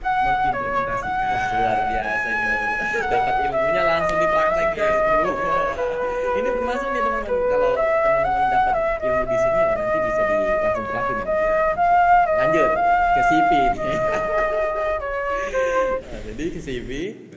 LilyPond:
\new Staff \with { instrumentName = "flute" } { \time 4/4 \tempo 4 = 120 fis''4 cis''4 fis''2 | gis''2 fis''4 e''4 | dis''4 e''8 dis''4 cis''4 b'8~ | b'4. cis''4 b'4 e''8~ |
e''8 fis''4 e''8 dis''8 e''4 dis''8~ | dis''4. cis''4 dis''4 f''8~ | f''8 dis''4 f''2 dis''8~ | dis''2 cis''4 c''4 | }